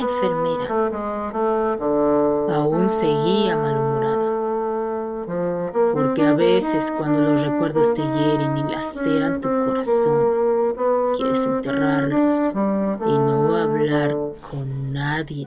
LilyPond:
\new Staff \with { instrumentName = "bassoon" } { \time 4/4 \tempo 4 = 134 b4. a8 gis4 a4 | d2 a2~ | a2.~ a8. f16~ | f8. ais8 c'8 d'8 ais8 dis'4 d'16~ |
d'4~ d'16 ais8 dis'2~ dis'16 | cis'4 c'4 ais2 | b4 c'4 cis'4 d'4 | g4 a2 d4 | }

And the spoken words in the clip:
enfermera? Aún seguía malhumorada porque a veces cuando los recuerdos te hieren y laceran tu corazón, quieres enterrarlos y no hablar con nadie